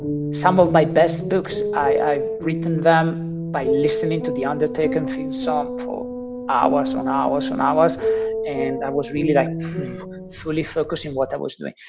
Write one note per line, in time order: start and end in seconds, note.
0.00 0.60 D3
0.60 1.19 E3
1.19 1.49 F#3
1.50 1.80 G#3
1.82 2.40 A3
2.40 3.60 E3
3.62 4.20 A3
4.20 4.80 B3
4.82 5.42 C4
5.42 6.61 B3
6.61 7.96 C4
8.00 8.54 A3
8.54 9.14 A#3
9.16 9.72 E3
9.72 10.32 F#3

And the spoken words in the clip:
some of my best books. I, I've written them by listening to the Undertaker theme song for hours on hours on hours. And I was really like hmm, fully focusing what I was doing.